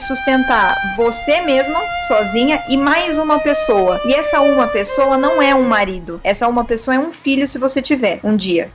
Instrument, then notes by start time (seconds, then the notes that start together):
violin
0.00 G5
1.00 F5
2.92 D#5
3.88 D5
4.87 C5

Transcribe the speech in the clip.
sustentar você mesma, sozinha, e mais uma pessoa. E essa uma pessoa não é um marido. Essa uma pessoa é um filho se você tiver um dia.